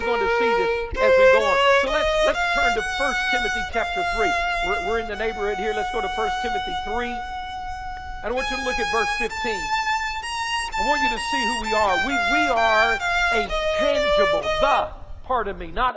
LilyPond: \new Staff \with { instrumentName = "violin" } { \time 4/4 \tempo 4 = 129 ais'2 c''4 cis''4 | dis''4 f''4 fis''2 | f''2. fis''4~ | fis''1~ |
fis''2 gis''2 | a''2 ais''4 a''4 | ais''4 a''8 g''8 f''4 g''4 | f''4 dis''4 d''4 dis''4 | }